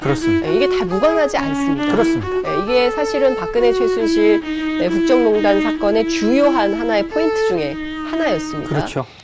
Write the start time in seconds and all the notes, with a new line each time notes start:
0.01 D#4
0.21 E4
0.43 F#4
0.89 G#4
1.34 C#4
1.76 D4
1.97 E4
2.22 F#4
2.44 G4
2.67 A4
3.56 F#4
3.99 E4
4.42 D#4
4.87 E4
5.34 D#4
5.77 E4
7.11 A4
7.55 D#4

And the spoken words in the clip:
그렇습니다. 예, 이게 다 무관하지 않습니다. 그렇습니다. 예, 이게 사실은 박근혜 최순실 예, 국정농단 사건의 주요한 하나의 포인트 중에 하나였습니다. 그렇죠.